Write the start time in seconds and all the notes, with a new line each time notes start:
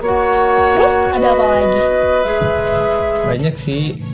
0.00 A#3 F#4 C#5 F#5
1.12 B3 B4 D#5
2.23 G#3 G#4 E5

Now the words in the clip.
Terus ada apa lagi? Banyak sih